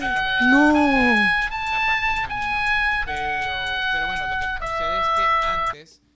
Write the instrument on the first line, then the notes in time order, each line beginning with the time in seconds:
oboe
0.00 F#5
0.73 G#5
1.50 A5
2.29 G#5
3.06 F#5
4.60 E5